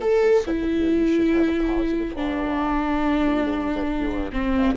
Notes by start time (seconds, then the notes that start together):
0.00 A4
0.46 E4
2.16 D4
4.32 C4